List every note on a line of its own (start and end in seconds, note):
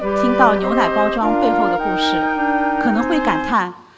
0.00 0.59 G3
0.00 1.20 G4
0.00 0.60 B4
0.00 0.59 D5
0.59 1.18 C4
0.59 1.20 C5
0.59 1.18 D#5
1.20 1.77 D4
1.20 1.79 F4
1.20 2.97 A#4
1.20 1.78 F5
1.77 2.35 D#4
1.77 3.53 D#4
1.77 2.95 G5
2.35 2.92 D4
2.92 3.50 C4
2.92 3.53 C5
2.92 3.53 G#5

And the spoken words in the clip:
听到牛奶包装背后的故事，可能会感叹：